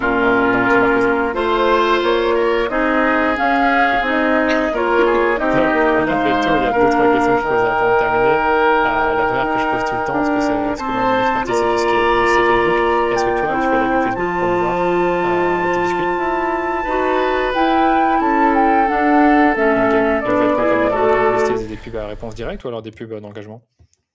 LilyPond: <<
  \new Staff \with { instrumentName = "flute" } { \time 4/4 \tempo 4 = 89 ais'2 c''4 cis''4 | dis''4 f''4 dis''4 cis''4 | dis''4 f''2 g''4~ | g''1 |
a''4 ais''2~ ais''8 g''8~ | g''4 a''2.~ | a''2 g''4 a''8 g''8 | fis''4 e''4 d''2 | }
  \new Staff \with { instrumentName = "oboe" } { \time 4/4 f'2 c''4. ais'8 | gis'2. ais'8 gis'8 | g'4 c''4 ais'2~ | ais'1 |
c''4 d''2. | c''1~ | c''4 b'2 a'4~ | a'2~ a'8 gis'8 a'4 | }
  \new Staff \with { instrumentName = "clarinet" } { \time 4/4 cis'2 f'2 | dis'4 cis'4 dis'4 f'4 | dis'2 d'4 dis'4~ | dis'1~ |
dis'4 f'2. | e'4 f'2.~ | f'4 fis'4 e'2 | d'4 cis'4 d'8 e'8 fis'4 | }
  \new Staff \with { instrumentName = "bassoon" } { \time 4/4 ais,4 ais4 a4 ais4 | c'4 cis'4 c'4 ais4 | c'8 ais8 gis4 ais4 dis4~ | dis2 dis'4 d'4 |
c'4 ais2. | c'4 f2. | e'4 dis'4 e'4 cis'4 | d'4 a4 b4 a4 | }
>>